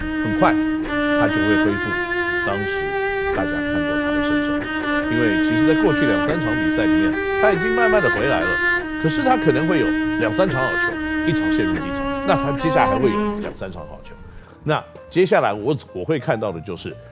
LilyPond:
\new Staff \with { instrumentName = "cello" } { \time 4/4 \tempo 4 = 143 dis'2 d'4 dis'4 | f'2 g'2 | d'2. dis'8 d'8 | dis'2 d'4 dis'4~ |
dis'4 g'4 fis'4 f'8 dis'8 | f'4 dis'2.~ | dis'4 f'4 dis'2 | cis'2 c'4 gis4 | }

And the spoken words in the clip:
很快他就会恢复当时大家看过他的身手。因为其实，在过去两三场比赛里面，他已经慢慢的回来了。可是他可能会有两三场好球，一场陷入低潮。那他接下来还会有两三场好球。那接下来我我会看到的就是